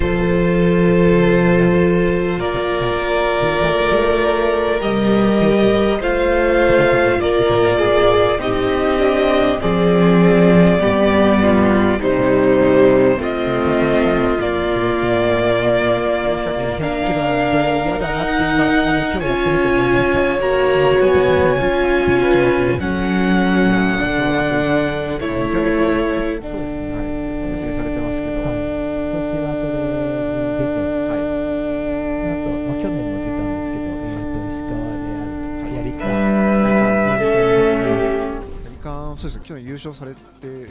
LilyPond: <<
  \new Staff \with { instrumentName = "violin" } { \time 4/4 \tempo 4 = 50 c''2 d''2 | dis''4 f''4 d''4 dis''4 | d''2 c''4 dis''4 | d''2 f''4 fis''4 |
gis''4 ais''8 gis''4. fis''4~ | fis''4 cis''4 fis''2~ | fis''1~ | fis''2 e''2 | }
  \new Staff \with { instrumentName = "violin" } { \time 4/4 a'2 ais'2~ | ais'4 c''4 ais'8 gis'8 g'4 | gis'4 g'8 f'8 dis'4 f'4~ | f'2 ais'2 |
cis''2~ cis''8 b'8 a'4~ | a'1~ | a'1~ | a'2 b'4 a'8 g'8 | }
  \new Staff \with { instrumentName = "viola" } { \time 4/4 f'1 | g'4 f'2 dis'8 d'8 | c'4 b4 g4 c'4 | ais2 d'4 dis'4 |
f'4 fis'4 f'4 cis'4 | d'4 e'4 d'2~ | d'1~ | d'2. cis'4 | }
  \new Staff \with { instrumentName = "cello" } { \time 4/4 f2 ais4 a4 | g4 a4 ais4 c'4 | f4 g4 c4 a4 | ais2. dis'4 |
cis'4 ais8 b8 cis'4 fis4 | d4 a4 d2~ | d1~ | d2 g4 a4 | }
>>